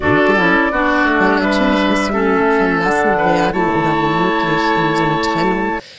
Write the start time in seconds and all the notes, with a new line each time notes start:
0.00 D4 F#4 A4 D5
0.36 C#4 E4
0.71 B3 D4 F#4
1.04 A3
1.38 G3 B4 E5
2.12 A3 C#4 A4
2.82 D3 D4 F#5
3.17 B4
3.51 A3 E4 C#5 A5